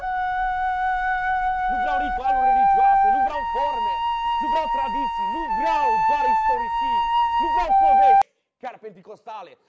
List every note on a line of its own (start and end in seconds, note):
0.00 2.18 F#5
2.21 3.30 G5
3.31 5.48 A#5
5.48 6.56 A5
6.56 7.65 A#5
7.67 8.22 G5